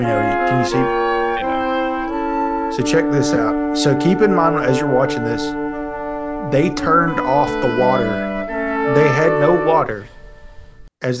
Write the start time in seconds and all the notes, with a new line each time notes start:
0.00 C#4 F4 G#4 F5
0.37 C4
0.69 A#3 C#5 G5
1.39 C4 E4 C5
2.06 C#4 A4 A5
2.77 D4 F#5
4.16 D3
5.69 D4
6.75 C#4
7.06 B3 B4
7.43 A3
7.75 G3 E5
8.47 A3 C#4 A4
8.83 D5
9.16 D3 F#4